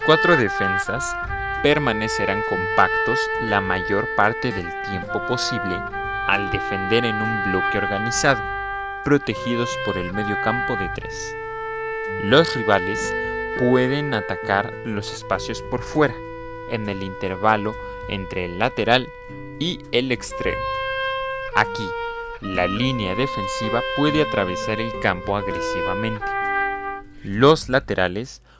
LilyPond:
\new Staff \with { instrumentName = "oboe" } { \time 4/4 \tempo 4 = 71 a'8 g'8 f'8 g'8 a'2~ | a'4. g'8 f'4 g'4~ | g'2. c''4 | g'4 a'2.~ |
a'2 b'2~ | b'1 | c''4. ais'4 dis''8 c''4~ | c''2 b'4 g'4 | }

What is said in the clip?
cuatro defensas permanecerán compactos la mayor parte del tiempo posible al defender en un bloque organizado, protegidos por el medio campo de tres. Los rivales pueden atacar los espacios por fuera, en el intervalo entre el lateral y el extremo. Aquí, la línea defensiva puede atravesar el campo agresivamente. Los laterales